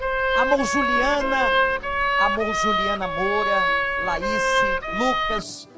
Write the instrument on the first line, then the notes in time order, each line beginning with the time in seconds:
oboe
0.00 C5
0.57 C#5
1.19 C5
1.82 C#5
2.38 D#5
3.01 C#5
4.21 C5
4.81 D#5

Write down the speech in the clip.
Amou Juliana. Amou Juliana Moura Laíse, Lucas,